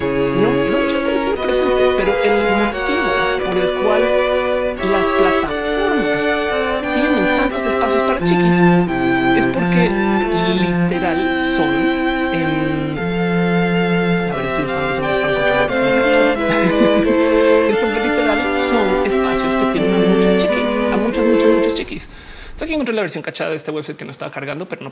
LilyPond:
<<
  \new Staff \with { instrumentName = "violin" } { \time 4/4 \tempo 4 = 88 cis''2 dis''4 f''4 | fis''4 d''2 e''4 | fis''2 g''4 e''4 | a''4 g''4 a''2 |
g''2. f''4~ | f''4 e''8 f''8 g''4 f''4 | e''8 d''8 c''4 f''2 | e''4 d''2 c''4 | }
  \new Staff \with { instrumentName = "violin" } { \time 4/4 gis'4. ais'8 b'2 | cis''4 b'2 cis''4 | d''2. c''4~ | c''1~ |
c''1~ | c''2 d''4 c''4 | b'4 a'2 g'4~ | g'4 a'4 b'4 a'4 | }
  \new Staff \with { instrumentName = "viola" } { \time 4/4 e'2 fis'4 gis'4 | fis'2. g'4 | a'2 d'4 g'4 | f'4 e'4 f'2 |
e'2. a'4~ | a'4 g'2 c'8 d'8 | e'2 d'2 | c'2 b4 e'4 | }
  \new Staff \with { instrumentName = "cello" } { \time 4/4 cis4 cis'4 b4 ais8 gis8 | ais4 b2 e'4 | d'4. c'8 b4 c'4 | f4 c4 f8 g8 a8 f8 |
c'2. f4~ | f4 c'4. b8 a4 | gis4 a4 d'4 b4 | c'4 fis4 gis4 a4 | }
>>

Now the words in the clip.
no, no mucha gente lo tiene presente, pero el motivo por el cual las plataformas tienen tantos espacios para chiquis es porque literal son em, a ver, estoy buscando segundos para encontrar la versión cachada. es porque literal son espacios que tienen a muchos chiquis, a muchos, muchos, muchos chiquis. Entonces aquí encontré la versión cachada de este website que no estaba cargando, pero no